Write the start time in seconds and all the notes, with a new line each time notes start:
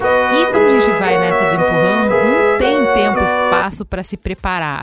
0.00 B3 F#4 B4 D#5
0.52 G#3 G#4 E5
1.03 A#3 F#4 C#5 F#5
1.31 E5
1.57 B3 B4 D#5
2.08 A#3 G#4 E5
2.36 G#3
2.60 A#3 F#4 C#5 F#5
3.13 B3 B4 D5